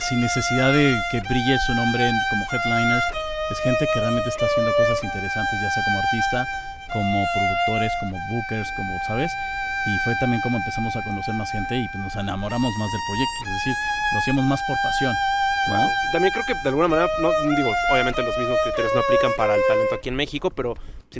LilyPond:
\new Staff \with { instrumentName = "violin" } { \time 4/4 \tempo 4 = 96 f''2 g''2 | f''4 dis''2 d''4 | g''2. f''4~ | f''4 g''2.~ |
g''1 | ais''4. gis''4. g''4~ | g''2. dis''4 | f''4 dis''4 cis''4 c''4 | }